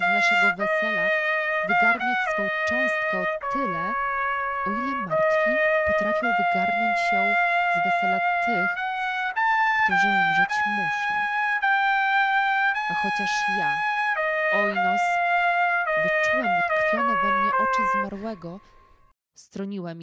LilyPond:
\new Staff \with { instrumentName = "trumpet" } { \time 4/4 \tempo 4 = 106 f''4 dis''2 f''8 fis''8 | dis''2 cis''2~ | cis''4 dis''2 f''4~ | f''2.~ f''8 fis''8~ |
fis''8 a''4 g''4 gis''4.~ | gis''8 g''2 gis''4.~ | gis''4 dis''4 f''2 | dis''4 f''8 dis''8 cis''4 c''4 | }